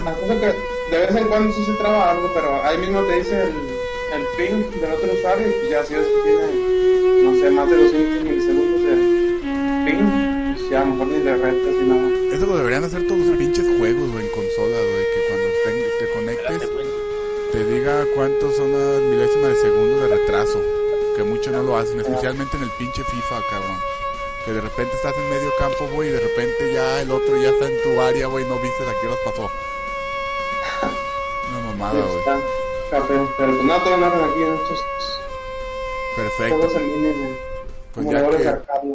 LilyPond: \new Staff \with { instrumentName = "viola" } { \time 4/4 \tempo 4 = 51 b'4 cis''4. b'16 ais'16 b'4 | ais'4 gis'8 fis'4 f'16 dis'16 f'4 | cis'4 fis'2 f'4 | ais'2 gis'2~ |
gis'2. cis''4~ | cis''4 c''4 ais'4 gis'8 ais'8 | c''4 cis''2 c''4 | cis''2 c''2 | }